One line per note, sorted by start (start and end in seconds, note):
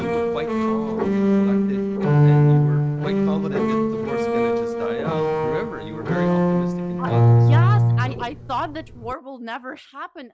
0.00 0.48 A#3
0.48 0.98 A3
1.02 2.03 G3
2.03 3.04 D3
3.04 3.55 G3
3.58 4.06 A3
4.06 5.06 A#3
5.06 6.07 D#3
6.09 7.08 F3
7.08 8.10 A#2